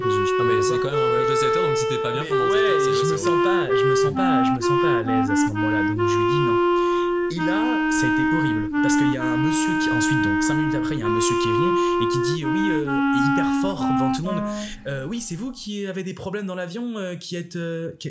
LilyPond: \new Staff \with { instrumentName = "clarinet" } { \time 4/4 \tempo 4 = 131 fis'2 a'2~ | a'4 g'2 f'4 | g'4 c'4 f'4 c'8 d'8 | dis'4 f'2. |
dis'2. d'4 | dis'1 | f'2. dis'4 | cis'2 c'4 gis4 | }